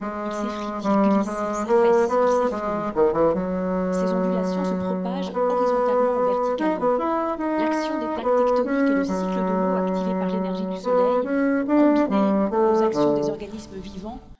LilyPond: \new Staff \with { instrumentName = "bassoon" } { \time 4/4 \tempo 4 = 144 gis2 g4 gis4 | ais4 b4 gis4 dis8 e8 | fis1~ | fis8. b2. dis'16~ |
dis'16 b8 e'4 dis'2 b16~ | b8. cis'4 fis2~ fis16~ | fis2 b4 cis'4 | d'4 g4 a4 d4 | }